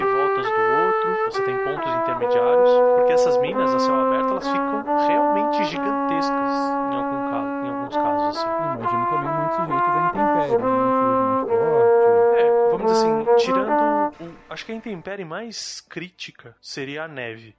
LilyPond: \new Staff \with { instrumentName = "trombone" } { \time 4/4 \tempo 4 = 136 g'4 a'2 g'4 | e'4 b2. | c'2 cis'4 d'4~ | d'4 cis'2.~ |
cis'2 d'4 e'4 | f'4 e'4 f'4 d'8. ais16 | c'2 ais2~ | ais4 a4 ais8 c'8 d'4 | }